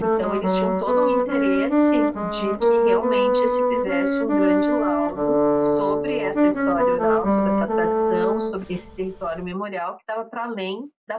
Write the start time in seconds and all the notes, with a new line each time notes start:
0.00 A3
0.20 G#3
0.42 F#3
0.84 B3
1.25 C#4
1.69 D4
2.14 G#3
2.59 A#3
3.00 B3
3.85 C#4
4.27 D4
5.15 D3
6.34 D4
6.54 C#4
6.77 B3
6.97 A3
7.23 G3
7.67 A3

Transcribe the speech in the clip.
Então, eles tinham todo um interesse de que realmente se fizesse um grande laudo sobre essa história oral, sobre essa tradição, sobre esse território memorial que estava para além da